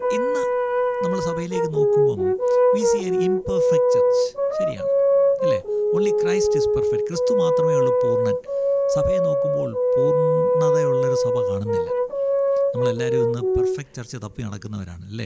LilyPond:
\new Staff \with { instrumentName = "horn" } { \time 4/4 \tempo 4 = 139 b'2.~ b'8 ais'8 | gis'4 fis'8 b'4 ais'8 fis'4 | b'2 cis''8 dis''8 cis''4~ | cis''8 c''8 gis'2.~ |
gis'8 b'2. cis''8~ | cis''2~ cis''8 b'4.~ | b'2. ais'8 b'8 | cis''4. b'8 ais'4 fis'4 | }